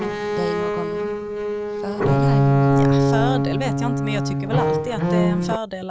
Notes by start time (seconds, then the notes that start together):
0.00 G#3
2.04 C#3
4.53 D#3
5.00 F3